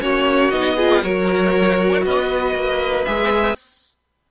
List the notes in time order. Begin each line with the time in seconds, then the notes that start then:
0.00 A#3 C#4 F#4 C#5
0.50 B3 D#4 D#5
0.75 F4 G#4
1.02 F#3 F#4 A#4 C#5
2.04 B3 B4 D#5
2.55 A#3
3.05 G#3 G#4 E5